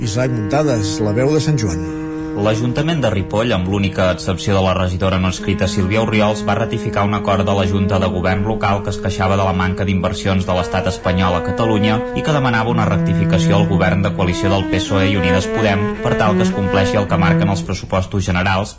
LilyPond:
\new Staff \with { instrumentName = "cello" } { \time 4/4 \tempo 4 = 109 dis1~ | dis1~ | dis4.~ dis16 gis2~ gis16~ | gis1~ |
gis2. ais4 | b2. e4~ | e2 e'8 dis'8 cis'8 b8 | a8 gis8 a8 fis8 b4 e4 | }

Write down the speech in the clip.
Isaac Muntades, la veu de Sant Joan. L'Ajuntament de Ripoll, amb l'única excepció de la regidora no escrita Sílvia Oriols, va ratificar un acord de la Junta de Govern local que es queixava de la manca d'inversions de l'estat espanyol a Catalunya i que demanava una rectificació al govern de coalició del PSOE i Unides Podem per tal que es compleixi el que marquen els pressupostos generals